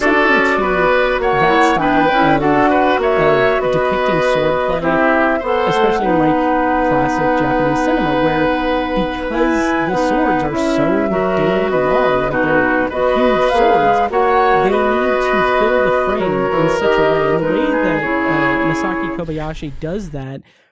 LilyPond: <<
  \new Staff \with { instrumentName = "flute" } { \time 4/4 \tempo 4 = 100 d''2 fis''4 g''4 | fis''4 e''4 dis''2 | e''4 fis''2.~ | fis''2.~ fis''8 gis''8~ |
gis''8 fis''4 e''2 dis''8~ | dis''8 b'4 dis''4 f''4 fis''8~ | fis''8 dis''2~ dis''8 cis''4 | dis''4 b'4 cis''2 | }
  \new Staff \with { instrumentName = "oboe" } { \time 4/4 a'4 b'4 cis''4 b'4 | a'8 b'8 cis''4 b'2 | g'4 c''4 b'2~ | b'1~ |
b'2~ b'8 ais'4 b'8~ | b'8 fis'4 b'2 cis''8~ | cis''8 b'2~ b'8 ais'4~ | ais'4. gis'2~ gis'8 | }
  \new Staff \with { instrumentName = "clarinet" } { \time 4/4 fis'2~ fis'8 e'8 d'8 e'8 | fis'1 | e'4 a'4 dis'2~ | dis'2.~ dis'8 e'8~ |
e'8 dis'4 e'4 fis'4.~ | fis'8 dis'4 fis'4 gis'4 fis'8~ | fis'1 | g'4 dis'4 e'2 | }
  \new Staff \with { instrumentName = "bassoon" } { \time 4/4 d'8 cis'8 b4 ais4 b8 cis'8 | d'4 ais4 b2 | c'4 b8 a8 b2~ | b2.~ b8 e'8~ |
e'8 b4 cis'4 fis4 b8~ | b8 b,4 b4 ais8 gis8 ais8~ | ais8 b2~ b8 fis8 e8 | dis4 gis4 cis2 | }
>>